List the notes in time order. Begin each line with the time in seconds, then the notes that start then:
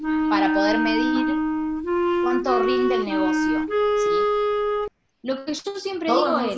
0.00 D#4
1.83 F4
2.43 F#4
3.06 D#4
3.67 G#4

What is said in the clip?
para poder medir cuánto rinde el negocio, ¿sí? Lo que yo siempre digo es...